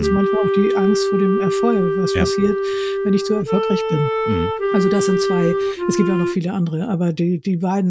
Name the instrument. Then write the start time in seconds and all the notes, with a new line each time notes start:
clarinet
0.00 G4
3.45 A4
4.59 G4
5.76 F4